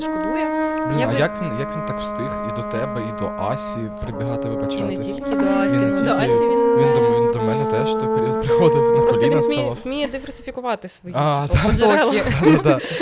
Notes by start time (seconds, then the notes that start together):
0.00 D#4
1.10 G#3
4.11 C#3
5.19 C#4
6.25 A#3
7.35 A3
8.45 A#3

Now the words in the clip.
шкодує. Блін, Я а ви... як він як він так встиг і до тебе, і до Асі прибігати, вибачатись? І не тільки до Асі. Він, ну, тільки... До Асі він, він, до, він до мене теж в той період приходив на Просто коліна він ставав. вміє, вміє диверсифікувати свої а, типу, потоки.